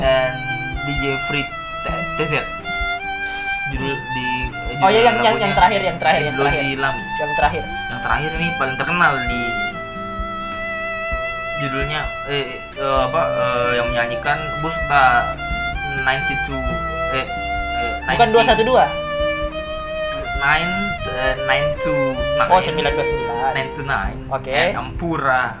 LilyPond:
\new Staff \with { instrumentName = "violin" } { \time 4/4 \tempo 4 = 80 g''4 f''4 e''4. f''8 | g''4 a''4 f''2 | g''4 a''4 g''2 | f''4 e''2.~ |
e''4 d''2 e''4~ | e''8 f''8 g''4 e''4 f''4 | a''4 d''4 dis''4 f''4 | dis''8 d''8 c''8 d''8 ais'2 | }